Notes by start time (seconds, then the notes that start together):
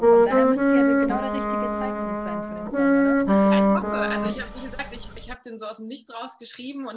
0.00 A#3
0.30 C4
0.55 C#4
1.08 G#3
2.71 C#4
3.26 G3
3.81 G#3